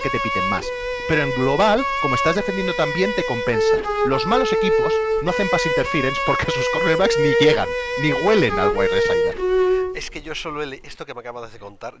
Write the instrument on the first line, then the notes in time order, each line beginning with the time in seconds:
viola
0.00 C#5
0.61 B4
1.78 C#5
2.35 B4
3.51 A4
3.84 G#4
4.11 A4
5.26 B4
5.84 C#5
6.44 B4
7.01 A#4
7.61 B4
8.48 G#4
8.75 A#4
9.37 F#4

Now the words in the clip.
que te piten más. Pero en global, como estás defendiendo tan bien, te compensa. Los malos equipos no hacen pass interference porque sus cornerbacks ni llegan, ni huelen al wide receiver. Es que yo solo he esto que me acabas de contar.